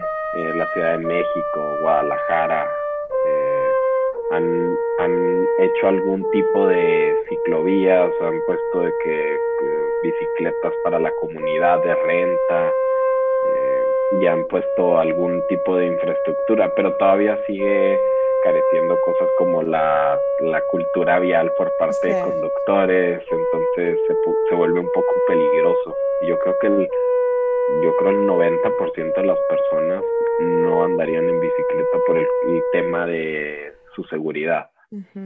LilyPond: \new Staff \with { instrumentName = "horn" } { \time 4/4 \tempo 4 = 58 dis''4 d''2 c''4 | ais'2 a'4 ais'4~ | ais'2. c''4~ | c''2 cis''2~ |
cis''4 c''2 cis''4~ | cis''2~ cis''8 b'8 a'4 | b'4 cis''4 b'2 | cis''4 ais'4 b'2 | }